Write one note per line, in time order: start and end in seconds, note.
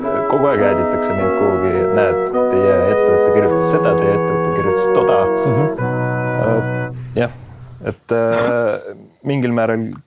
0.00 0.58 C#4
0.00 0.58 E4
0.00 1.18 G#4
0.00 2.33 E5
0.58 1.16 B3
0.58 1.18 D#4
1.18 1.75 A#3
1.18 1.72 C#4
1.18 2.91 F#4
1.72 2.31 F#3
1.72 2.29 A#3
2.31 2.89 B3
2.31 4.62 B3
2.31 3.49 D#5
2.89 3.45 G#3
2.89 4.64 G#4
3.45 4.60 E3
3.45 5.77 C#5
4.62 5.78 F#3
4.62 5.77 A#3
4.62 5.21 F#4
5.21 5.79 E4
5.77 6.93 B2
5.77 6.93 F#3
5.77 6.94 D#4
5.77 6.92 B4